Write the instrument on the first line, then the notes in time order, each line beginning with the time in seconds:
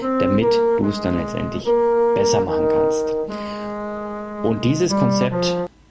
bassoon
0.00 C4
0.40 A#3
0.80 G#3
1.64 A#3
2.46 D#3
3.27 G#3
4.88 G3
5.30 F3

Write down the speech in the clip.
damit du es dann letztendlich besser machen kannst. Und dieses Konzept